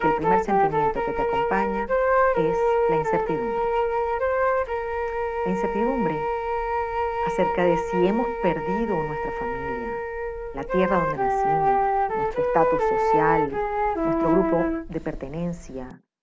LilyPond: \new Staff \with { instrumentName = "flute" } { \time 4/4 \tempo 4 = 129 ais'8 a'8 g'8 a'8 ais'2 | c''4 ais'4. a'8 ais'4~ | ais'4 c''4 ais'2~ | ais'1~ |
ais'1~ | ais'2. c''4 | g'2 a'8 b'4 a'8~ | a'4 gis'4 e'2 | }